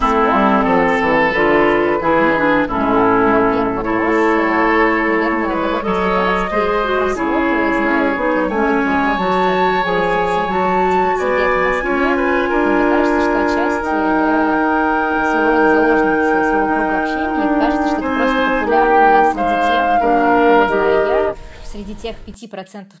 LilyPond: <<
  \new Staff \with { instrumentName = "flute" } { \time 4/4 \tempo 4 = 90 a'2 b'2 | a'4.~ a'16 cis''2~ cis''16~ | cis''8. dis''2 cis''4~ cis''16~ | cis''8. gis''4 a''4 gis''4 a''16~ |
a''8. gis''2.~ gis''16~ | gis''8. g''2.~ g''16~ | g''2. gis''4 | g''4 f''2 dis''4 | }
  \new Staff \with { instrumentName = "oboe" } { \time 4/4 e'4 a'2 gis'4 | e'4.~ e'16 a'2~ a'16~ | a'16 b'8 cis''4 c''4 gis'4~ gis'16~ | gis'8. cis''2.~ cis''16~ |
cis''8. d''4 cis''8 b'8 ais'4~ ais'16~ | ais'1~ | ais'2. c''4 | g'4 c''4 ais'2 | }
  \new Staff \with { instrumentName = "clarinet" } { \time 4/4 c'2 f'4 e'8 d'8 | cis'4.~ cis'16 e'2~ e'16~ | e'8. a'4 gis'8 fis'8 e'4~ e'16~ | e'16 dis'8 cis'4 fis'4 gis'4 fis'16~ |
fis'4.~ fis'16 f'2~ f'16~ | f'8. dis'2.~ dis'16~ | dis'1~ | dis'2 d'4 g'4 | }
  \new Staff \with { instrumentName = "bassoon" } { \time 4/4 a8 g8 f8 e8 d4 e4 | a,2 a2~ | a16 gis8 fis4 gis4 cis4 cis'16~ | cis'16 b8 a8 gis8 fis4 f4 fis16~ |
fis8. b4 cis'4 d'4~ d'16~ | d'8. dis'2 dis4~ dis16~ | dis4 dis'4 d'4 c'4 | ais4 gis4 ais4 dis4 | }
>>